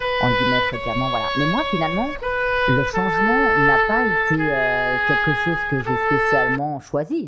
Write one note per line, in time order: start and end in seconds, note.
0.00 0.72 B4
0.72 2.19 C#5
2.22 2.93 B4
2.93 4.37 A4
4.37 5.84 G#4
5.85 6.58 A4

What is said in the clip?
en guillemets fréquemment. Voilà. Mais moi finalement, le changement n'a pas été euh, quelque chose que j'ai spécialement choisi.